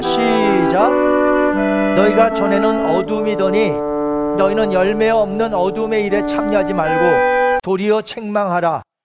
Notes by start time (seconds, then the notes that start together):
0.00 E3 B3 E4 G4
0.41 C#4
0.75 B3 D4 F#4 D5
1.52 G3 B4 E5
2.28 A3 C#4 A4
3.03 D3 D4 F#5
6.08 D4
6.82 B3 B4 G5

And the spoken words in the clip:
시작. 너희가 전에는 어둠이더니 너희는 열매 없는 어둠의 일에 참여하지 말고 도리어 책망하라.